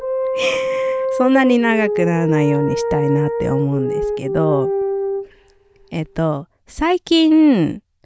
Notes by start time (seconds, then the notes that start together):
0.00 C5
1.60 G#4
2.12 A#4
3.69 G#4
4.21 G4